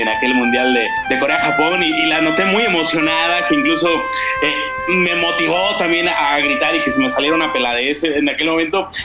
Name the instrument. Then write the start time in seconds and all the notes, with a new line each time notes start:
trumpet
0.00 A5
0.42 G5
0.84 A5
1.04 G5
1.28 F5
1.70 G5
1.91 F5
2.13 E5
2.54 F5
2.76 E5
2.99 D5
3.84 C5
5.08 D5
5.54 E5
6.41 D5
7.25 C5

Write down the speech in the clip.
en aquel mundial de, de Corea-Japón y, y la noté muy emocionada, que incluso eh, me motivó también a gritar y que se me saliera una peladez en aquel momento.